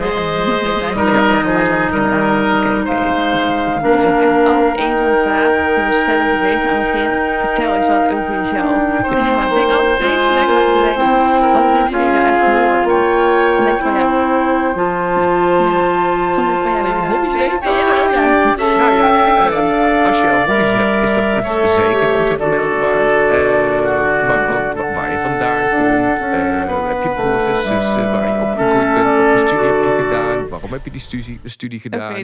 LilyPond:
<<
  \new Staff \with { instrumentName = "flute" } { \time 4/4 \tempo 4 = 63 dis''2. f''4~ | f''4 g''2. | f''8 g''2 gis''4 g''8~ | g''8 f''4 g''2 a''8~ |
a''2~ a''8 g''4 a''8 | g''8 f''4 e''2 d''8~ | d''2 fis''2~ | fis''4 e''4. d''4. | }
  \new Staff \with { instrumentName = "oboe" } { \time 4/4 c''4 ais'8 gis'8 ais'4 c''4 | ais'1~ | ais'4. c''2~ c''8 | ais'8 gis'4 cis''4 c''4.~ |
c''2~ c''8 cis''8 d''8 e''8~ | e''8 d''2 cis''4 a'8~ | a'4 fis'4 a'2 | b'2 a'2 | }
  \new Staff \with { instrumentName = "clarinet" } { \time 4/4 gis'4 dis'2. | d'4 dis'2.~ | dis'2~ dis'8 f'4 e'8~ | e'8 f'2 e'4 f'8~ |
f'2~ f'8 g'4 a'8~ | a'4. ais'4 a'8 g'8 fis'8~ | fis'2 d'2~ | d'2 cis'4 fis'4 | }
  \new Staff \with { instrumentName = "bassoon" } { \time 4/4 gis4 g8 f8 g4 gis4 | ais4 dis2 dis'4~ | dis'4 d'8 c'8 ais8 gis8 ais8 c'8~ | c'8 cis'8 c'8 ais4 c'4 f8~ |
f4. f'4 e'8 d'8 cis'8~ | cis'8 d'4 g4 a4 d8~ | d2. d'8 cis'8 | b8 a8 g4 a4 d4 | }
>>